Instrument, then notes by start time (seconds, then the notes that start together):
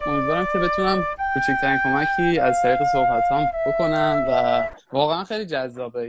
flute
0.00 D5
1.17 G5
2.35 F5
3.51 E5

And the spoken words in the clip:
امیدوارم که بتونم کوچکترین کمکی از طریق صحبت هم بکنم و واقعا خیلی جذابه.